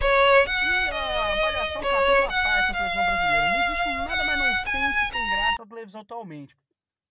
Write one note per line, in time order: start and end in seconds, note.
0.01 0.46 C#5
0.46 0.91 F#5
0.91 1.82 D#5
1.82 2.28 C#5
2.29 2.73 F#5
2.73 4.08 F5
4.08 4.65 F#5
4.65 5.11 G#5
5.13 5.57 A#5